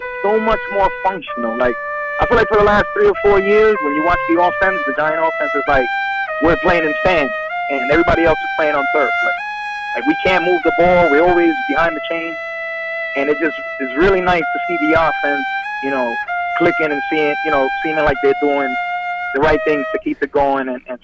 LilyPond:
\new Staff \with { instrumentName = "trumpet" } { \time 4/4 \tempo 4 = 96 b'2 d''2~ | d''4 e''4 c''4 d''4 | e''4 g''4 dis''2 | f''4 g''4 f''4 gis''4 |
g''4 f''4 g''4 e''4~ | e''2. f''4 | g''4 gis''4 f''4 g''4~ | g''4 f''2 dis''4 | }